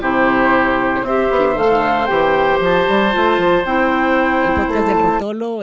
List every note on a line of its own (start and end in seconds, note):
0.00 1.02 C3
0.00 1.06 E4
0.00 1.05 G4
0.00 1.06 C5
1.02 1.28 C4
1.02 1.55 G4
1.02 5.22 C5
1.02 1.57 E5
1.30 1.56 B3
1.55 2.09 A3
1.55 2.07 A4
1.55 2.06 F5
2.06 2.60 E3
2.06 3.11 G4
2.06 2.58 G5
2.60 2.86 F3
2.60 3.65 A5
2.88 3.14 G3
3.11 3.37 A3
3.11 3.63 F4
3.37 3.63 F3
3.65 4.68 C4
3.65 5.22 E4
3.65 4.70 G5
4.68 5.20 A3
4.68 5.22 A5